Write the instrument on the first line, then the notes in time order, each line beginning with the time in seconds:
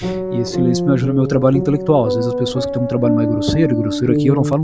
tuba
0.02 F#3
0.52 F3
1.00 C#3
1.53 F#3
2.03 B3
2.53 C#4
3.01 D4
4.05 D3